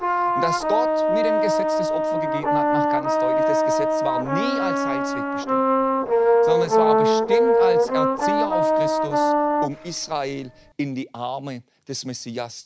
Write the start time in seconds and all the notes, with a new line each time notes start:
0.00 F4
0.61 D#4
2.45 D4
3.03 D#4
4.25 C#4
5.45 C4
6.06 A#3
6.67 A3
7.27 A#3
7.88 C4
8.20 D4
8.49 D#4
9.09 D4